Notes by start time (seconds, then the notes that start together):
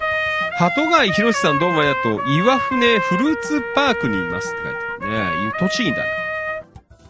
0.00 D#5
0.50 F5
1.07 D#5
1.33 C#5
1.59 C5
2.17 C#5
2.70 C5
3.24 A#4
5.00 C#5
5.53 D#5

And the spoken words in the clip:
鳩貝博さんどうもありがとう。岩船フルーツパークにいますって書いてあるね。栃木だな。